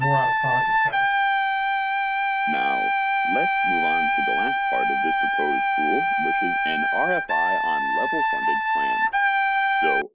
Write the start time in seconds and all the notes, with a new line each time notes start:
0.00 A5
0.92 G5
7.28 A5
9.12 G5